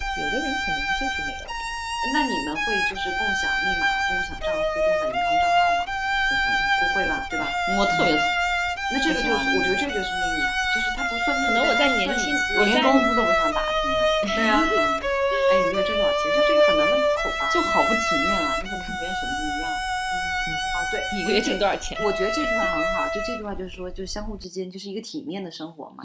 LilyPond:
\new Staff \with { instrumentName = "violin" } { \time 4/4 \tempo 4 = 82 g''2 ais''4. gis''8 | g''2 dis''4 f''4 | g''2 f''2 | g''4. fis''4. f''4~ |
f''8 fis''4 e''4 dis''4 e''8~ | e''8 cis''4 d''2 e''8~ | e''4. fis''2~ fis''8~ | fis''2 e''2 | }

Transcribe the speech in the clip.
有的人可能就是没有吧。那你们会就是共享密码、共享账户、共享银行账号吗？不会，不会吧，对吧？我特别痛，那这个就是，我觉得这就是秘密啊，就是它不算秘密，可能我在年轻算隐私我连工资都不想打听啊。对啊，嗯，哎，你一个月挣多少钱？就这个很难问出口吧？就好不体面啊，就和看别人手机一样。嗯嗯哦，对，你一个月挣多少钱？我觉得这句话 很好，就这句话就是说，就相互之间就是一个体面的生活嘛。